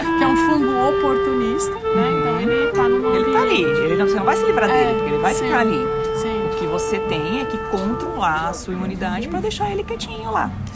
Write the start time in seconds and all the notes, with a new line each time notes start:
0.02 E4
0.58 G4
1.81 A4
2.42 A#4
2.72 G4
3.00 A4
3.60 A#4
3.88 G4
4.19 A4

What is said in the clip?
Que é um fungo oportunista, né? Então ele tá num ambiente. Ele tá ali, ele não, você não vai se livrar É, dele, porque ele vai sim, ficar ali. Sim. O que você tem é que controlar a sua imunidade para deixar ele quietinho lá.